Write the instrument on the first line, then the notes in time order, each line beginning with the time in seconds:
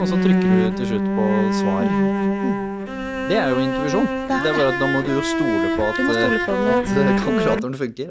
cello
0.00 F#3
0.70 G3
2.86 C4
4.31 F4
5.08 E4
5.80 F4
6.49 B3
6.85 G3
7.23 A3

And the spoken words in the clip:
og så trykker du til slutt på svar. Det er jo intuisjon. Det er Det er bare at da må du jo stole på at, stole på den, at eh, kalkulatoren funker.